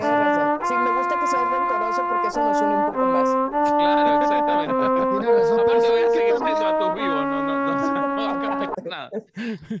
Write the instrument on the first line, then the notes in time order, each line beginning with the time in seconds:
trombone
0.01 D4
0.61 F4
2.34 D4
2.93 C4
3.51 D4
4.65 C4
5.24 A#3
6.42 D#4
6.97 C#4